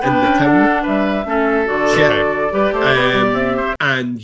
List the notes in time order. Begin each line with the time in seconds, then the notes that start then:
0.00 B3 D4 B4 G5
0.20 C#4
0.42 D4 A4 F#5
0.82 G3 B4 E5
1.24 A3 C#4 A4
1.65 D3 F#4 D5
2.50 G3 G4 B4
2.72 A3 C5
2.93 B3 D5
3.12 G3
3.32 C4 E5
3.56 C5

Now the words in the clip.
in the town. Shit. Okay, um and